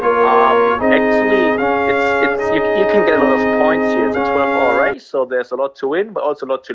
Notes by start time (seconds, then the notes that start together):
0.00 A#3 F4 A#4 C#5
0.79 C4 D#4 G#4 D#5
1.58 C#4 F5
2.38 D#4 D#5
3.17 C4
4.13 C#4 F5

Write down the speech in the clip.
um, actually it's it's you you can get a lot of points here. It's a 12-hour race, so there's a lot to win, but also a lot to